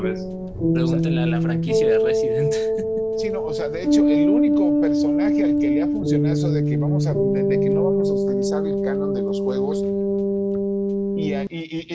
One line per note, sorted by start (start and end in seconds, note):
0.00 0.55 F#3
0.60 1.67 E3
1.67 3.83 A3
3.83 6.01 D4
6.01 7.10 D3
7.13 11.47 G3